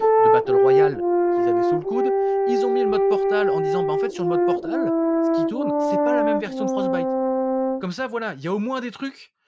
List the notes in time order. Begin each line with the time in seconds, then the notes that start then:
0.00 A4
0.45 G4
0.92 F4
1.82 G4
4.14 F4
4.62 E4
5.52 D4
6.46 C4